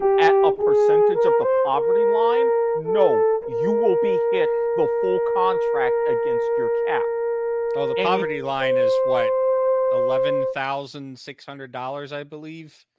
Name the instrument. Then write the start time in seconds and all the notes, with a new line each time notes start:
horn
0.00 G4
0.58 G#4
1.14 A#4
1.41 C5
1.73 A#4
2.84 A4
3.42 A#4
8.58 C5